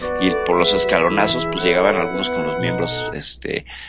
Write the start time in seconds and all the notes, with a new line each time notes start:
0.00 B3 F#4 B4 D5
0.27 A3
0.51 G#3 B3 E5
0.81 F#3
1.05 E3 E4 A4
1.32 G#4
1.56 A3 C#5 F#5
2.09 B3 B4
2.59 B2 D#4
2.88 A4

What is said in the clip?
y por los escalonazos pues llegaban algunos con los miembros este